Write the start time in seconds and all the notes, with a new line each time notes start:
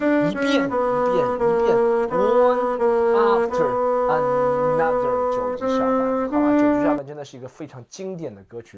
0.00 D4
0.33 C#4
0.69 B3
1.38 A#3
2.09 B3
2.78 A#3
3.49 B3
5.59 C4
6.30 D4